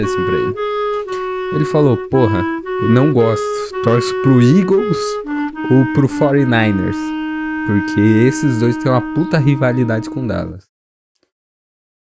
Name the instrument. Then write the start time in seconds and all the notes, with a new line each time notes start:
clarinet
0.01 F#4
0.53 G#4
1.04 F#4
2.10 E4
2.62 F#4
3.15 G#4
3.70 F#4
4.73 G#4
5.24 D4
5.52 D#4
6.06 D4
6.33 D#4